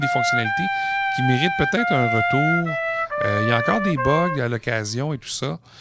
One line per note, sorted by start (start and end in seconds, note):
0.00 0.43 F5
0.43 1.76 G5
1.76 2.65 F5
2.65 3.09 E5
3.10 3.96 D5
3.96 4.40 C5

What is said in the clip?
des fonctionnalités qui mérite peut-être un retour euh, il y a encore des bugs à l'occasion et tout ça.